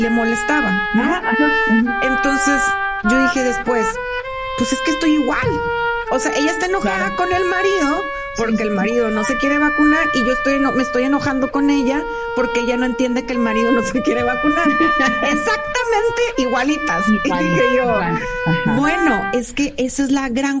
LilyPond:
\new Staff \with { instrumentName = "oboe" } { \time 4/4 \tempo 4 = 99 gis'2 a'4 g'4~ | g'4 f'8 g'8 a'8 b'8 c''4~ | c''4 ais'4 a'4 cis''4~ | cis''2 d''2~ |
d''2. ais'4~ | ais'2 c''4 d''4~ | d''2 ais'4 c''8 d''8~ | d''8 c''4 b'16 a'16 b'4 g'4 | }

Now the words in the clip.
le molestaba, ¿no? Entonces yo dije después, pues es que estoy igual. O sea, ella está enojada con el marido porque el marido no se quiere vacunar y yo estoy me estoy enojando con ella porque ella no entiende que el marido no se quiere vacunar. Exactamente igualitas. y dije yo, bueno, es que esa es la gran